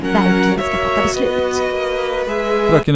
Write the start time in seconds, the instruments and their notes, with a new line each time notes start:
0.00 cello F#3, viola C#4, violin A#4 F#5
0.57 cello A#3, viola F#4, violin C#5 E5
1.13 cello B3, violin B4 D#5
1.69 cello A#3
2.26 cello G#3, viola G#4, violin E5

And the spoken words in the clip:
verkligen ska fatta beslut. Fröken